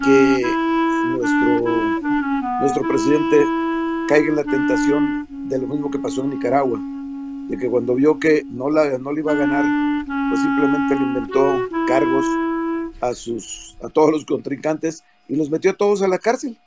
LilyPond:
\new Staff \with { instrumentName = "clarinet" } { \time 4/4 \tempo 4 = 149 cis'4 e'2 d'4 | e'4 d'8 cis'8 b4 e'4~ | e'2. d'4~ | d'4 cis'2.~ |
cis'1~ | cis'2. d'4~ | d'4 cis'2. | fis'4 e'2. | }